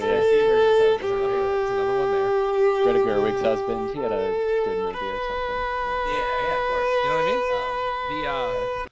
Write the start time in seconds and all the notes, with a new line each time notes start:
0.00 A4
1.01 G4
3.95 A4
4.93 B4